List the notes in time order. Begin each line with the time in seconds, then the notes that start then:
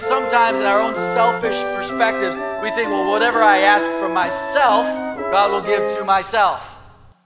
0.00 A3 A4 C5 F5
0.23 A#3
0.46 C4 G4 E5
0.94 F3 A4 F5
1.42 B3 G4 D5 G5
1.88 C4 C5 E5
2.35 C#4 E5 A5
2.58 E4
2.82 D4 F4 D5
3.08 C5
3.27 D#4 F#4 B4
3.74 E4 G#5
4.22 C#4 C#5 A5
4.68 C4 D#4 D#5 G#5
4.95 F#5
5.15 C#4 E4 G#4 E5
5.39 F#4 A#4
5.61 G#3 G#4 C5 D#5